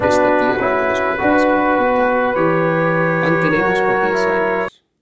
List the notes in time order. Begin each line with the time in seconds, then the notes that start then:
0.00 B3 D4 F#4 B4
0.59 C#4 E4
1.17 D4 F#4 B4
1.78 B3
2.35 E3 G4 C#5
3.50 F#3 F#4 A#4
4.12 E4